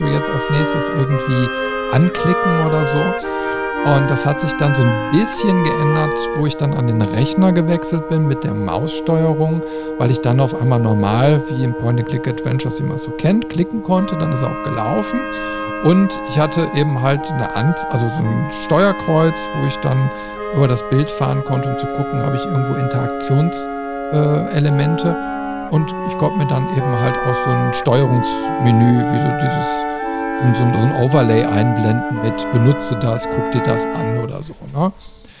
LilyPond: <<
  \new Staff \with { instrumentName = "flute" } { \time 4/4 \tempo 4 = 56 dis''2 f''4 g''4~ | g''8 gis''8 ais''8 gis''8 g''2~ | g''1~ | g''4 dis''2 gis''4 |
g''4 gis''2 dis''4 | f''2. fis''4 | a''4 g''4 a''8 g''8 fis''4 | g''4 fis''4 e''2 | }
  \new Staff \with { instrumentName = "oboe" } { \time 4/4 ais'4 c''4 d''8 c''8 ais'4 | c''4 d''4 ais'2~ | ais'1~ | ais'4 c''2. |
ais'4 c''2. | cis''1~ | cis''4 d''4 a'2~ | a'2 b'4 a'4 | }
  \new Staff \with { instrumentName = "clarinet" } { \time 4/4 g'4. gis'4. g'8 f'8 | dis'4 f'4 dis'2~ | dis'1~ | dis'1~ |
dis'2. gis'4~ | gis'2. cis'4 | fis'2 e'4 d'4 | e'4 d'2 cis'4 | }
  \new Staff \with { instrumentName = "bassoon" } { \time 4/4 dis'8 d'8 c'4 ais4 dis'8 d'8 | c'4 ais4 dis'2 | dis1~ | dis4 gis2. |
dis'4 gis2. | cis'2. a8 gis8 | fis4 b4 cis'4 d'4 | cis'4 d'4 gis4 a4 | }
>>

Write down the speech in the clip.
du jetzt als nächstes irgendwie anklicken oder so. Und das hat sich dann so ein bisschen geändert, wo ich dann an den Rechner gewechselt bin mit der Maussteuerung, weil ich dann auf einmal normal, wie im Point-and-Click-Adventures, wie man es so kennt, klicken konnte. Dann ist er auch gelaufen. Und ich hatte eben halt eine Ant also so ein Steuerkreuz, wo ich dann über das Bild fahren konnte, um zu gucken, habe ich irgendwo Interaktionselemente. Äh, und ich konnte mir dann eben halt auch so ein Steuerungsmenü, wie so dieses so, so, so ein Overlay einblenden mit benutze das, guck dir das an oder so. Ne?